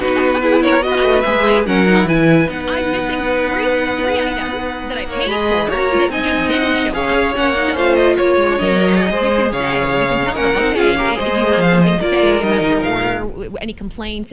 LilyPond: <<
  \new Staff \with { instrumentName = "violin" } { \time 4/4 \tempo 4 = 145 b'4. cis''8 dis''4 e''4 | fis''4 gis''4 fis''2~ | fis''1~ | fis''8. b''4 ais''4 gis''4 fis''16~ |
fis''8. f''4 fis''4 f''8 dis''8 cis''16~ | cis''8. dis''2~ dis''16 f''4~ | f''4 fis''4 f''4 dis''4 | f''8 dis''8 d''4 dis''4 f''4 | }
  \new Staff \with { instrumentName = "violin" } { \time 4/4 fis'4 gis'8 ais'8 b'2 | ais'4 b'2.~ | b'1~ | b'16 cis''8 dis''4 cis''4 dis''4~ dis''16~ |
dis''8. cis''2 c''4 cis''16~ | cis''2 c''4 cis''4~ | cis''4 ais'4 gis'8 ais'8 c''4~ | c''4 ais'2. | }
  \new Staff \with { instrumentName = "viola" } { \time 4/4 dis'4 e'4 fis'4 gis'4 | cis'8 dis'8 e'4 dis'2~ | dis'1~ | dis'8. gis'4 fis'8 f'8 dis'4~ dis'16~ |
dis'8. gis'4 cis'8 dis'8 f'4~ f'16~ | f'8. ais'4 gis'2~ gis'16~ | gis'4 cis'8 dis'8 f'8 g'8 gis'4~ | gis'4 f'4 dis'2 | }
  \new Staff \with { instrumentName = "cello" } { \time 4/4 b2~ b8 a8 gis4 | fis4 e4 b2~ | b1~ | b16 ais8 gis4 ais4 c'4~ c'16~ |
c'8. cis'4 ais4 a4 ais16~ | ais16 gis8 fis4~ fis16 gis4 cis4~ | cis4 ais8 c'8 cis'4 gis4 | f4 ais8 gis8 g8 dis8 ais,4 | }
>>